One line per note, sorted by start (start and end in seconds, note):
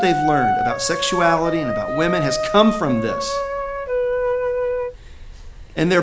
0.00 0.68 F#5
0.68 1.39 C#5
1.41 2.82 D#5
2.83 3.87 C#5
3.87 4.93 B4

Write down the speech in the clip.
they've learned about sexuality and about women has come from this. And their